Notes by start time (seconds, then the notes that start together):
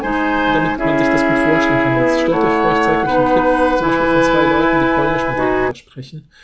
0.00 G#3 D#4 C5 G#5
0.76 C#4 E4 G#4 E5
1.92 B3
2.30 A3 C#5 F#5
3.06 B3 D#4 B4
3.79 E3 E4 G#5
4.58 E4
5.35 D#4 F#4